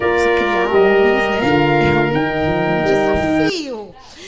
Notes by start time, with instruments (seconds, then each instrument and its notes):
0.00 tuba A#3, horn F4, oboe A#4, trumpet D5
0.68 tuba G3, horn G4, trumpet D#5
1.41 tuba D3, horn F4, trumpet F5
2.11 tuba D#3, horn D#4, trumpet G5
2.46 tuba F3
2.83 tuba G3
3.20 tuba D#3